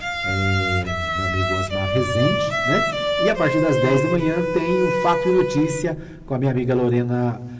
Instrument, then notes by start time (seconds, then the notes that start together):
violin
0.00 F5
0.86 E5
1.69 D5
2.50 E5
2.92 D5
3.34 C5
4.18 B4